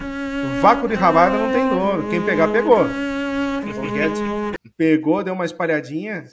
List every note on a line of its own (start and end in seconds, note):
0.00 0.88 C#4
0.94 1.80 C4
1.80 2.71 G#3
2.75 3.62 C#4
3.62 4.53 G#3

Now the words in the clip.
O vácuo de rabada não tem dono. Quem pegar, pegou. O Guedes pegou, deu uma espalhadinha.